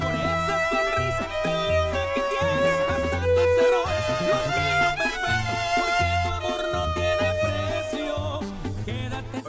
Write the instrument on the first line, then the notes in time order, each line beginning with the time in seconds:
violin
0.00 E5
1.30 D#5
1.92 C#5
3.21 B4
3.86 D#5
4.48 F5
4.96 G#5
5.13 F#5
5.44 F5
6.39 D#5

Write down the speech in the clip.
Por esa sonrisa tan linda que tienes. Hasta tus errores los miro perfectos. Porque tu amor no tiene precio. Quédate